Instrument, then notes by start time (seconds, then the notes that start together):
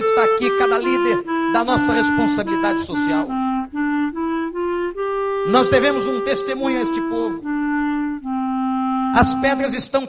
clarinet
0.00 A4
0.40 G4
0.81 F4
1.24 E4
1.66 D4
2.42 E4
2.90 D4
3.25 C4
3.72 D4
4.11 E4
4.51 F4
4.94 G4
6.58 E4
7.40 D4
8.20 C4